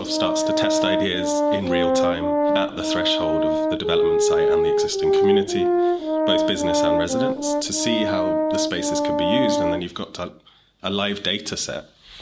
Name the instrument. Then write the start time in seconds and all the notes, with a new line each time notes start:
horn
0.00 D#4
1.11 D4
1.62 C4
2.15 D4
2.72 D#4
3.81 G#4
4.90 G4
5.47 F4
5.99 D#4
6.53 D4
7.08 C4
7.36 D4
7.64 D#4
8.73 D4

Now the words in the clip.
of starts to test ideas in real time at the threshold of the development site and the existing community, both business and residents, to see how the spaces could be used. And then you've got a, live data set